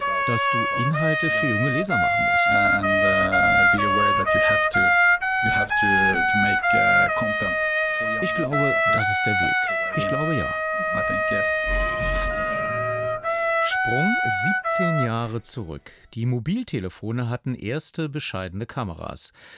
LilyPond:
\new Staff \with { instrumentName = "trumpet" } { \time 4/4 \tempo 4 = 127 cis''2 dis''2 | f''2 dis''4 f''4 | cis''4 dis''4 f''4 fis''4 | gis''4 fis''4 f''4 dis''4~ |
dis''2 e''4 fis''4~ | fis''8 e''8 dis''2.~ | dis''1 | e''4 fis''2 e''4 | }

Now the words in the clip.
dass du Inhalte für junge Leser machen musst. And uh, be aware that you have to you have to to make uh, content. Ich glaube, das ist der Weg. Ich glaube ja. I think yes. Sprung 17 Jahre zurück. Die Mobiltelefone hatten erste bescheidene Kameras.